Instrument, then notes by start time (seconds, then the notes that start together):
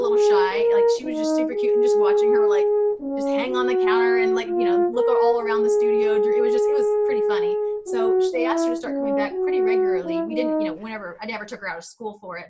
horn
0.00 G#4
0.51 A#4
1.03 D#4
1.51 G#4
2.99 C#4
3.46 F#4
4.44 F4
4.93 A#4
5.39 G#4
7.86 F#4
8.32 E4
8.85 C#4
9.30 F#4
10.04 E4
10.28 D#4